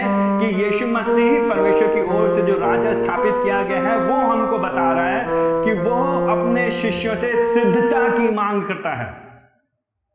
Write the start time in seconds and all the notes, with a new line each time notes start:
0.00 G3
0.51 G#3
1.04 A#3
1.53 D#3
2.07 F3
2.59 A#2
3.14 B3
3.68 C4
4.69 C3
5.24 E3
5.74 F3
7.31 A#3